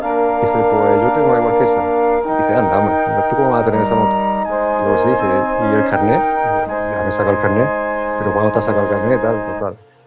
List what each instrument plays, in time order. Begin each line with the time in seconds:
0.00 bassoon A#3, trombone D4, saxophone A#4, flute F5
2.23 bassoon D#4, trombone D#4, flute G5
3.71 bassoon G3, flute A#5
4.44 bassoon G#3, saxophone C5, flute G#5
4.83 bassoon A#3
5.18 bassoon C4
5.59 bassoon C#4
5.92 bassoon D#4, saxophone A#4, flute G5
6.66 bassoon G#3, saxophone C5, flute G#5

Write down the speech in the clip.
Dice, pues yo tengo una igual que esa. Dice, anda, hombre, ¿tú cómo vas a tener esa moto? Digo, sí, dice, ¿y el carnet? Ya me he sacado el carnet, pero ¿cuándo te has sacado el carnet? Tal, total.